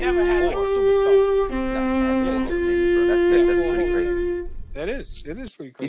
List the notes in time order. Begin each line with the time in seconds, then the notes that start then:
0.00 F4
0.52 G4
1.49 C4
2.49 F4